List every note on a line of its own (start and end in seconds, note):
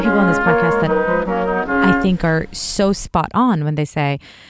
0.00 0.42 G#3
0.00 0.41 C#4
0.00 0.84 F4
0.00 0.43 G#4
0.42 0.62 A#3
0.42 0.86 A#3
0.42 0.84 C#5
0.65 0.83 G#3
0.83 1.06 D#3
0.83 1.02 F#3
0.83 1.25 D#4
0.83 1.25 B4
1.02 1.24 F3
1.02 1.22 G#3
1.24 1.65 F#3
1.24 1.46 A#3
1.24 1.45 C#4
1.24 1.66 A#4
1.45 1.65 B3
1.45 1.65 D#4
1.65 2.07 C#3
1.65 2.06 C#4
1.65 2.07 F4
1.65 2.07 G#4